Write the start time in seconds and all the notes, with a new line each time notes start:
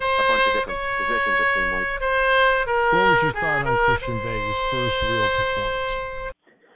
0.00 C5
0.67 C#5
2.00 C5
2.66 A#4
3.34 G#4
3.65 A#4
4.02 C5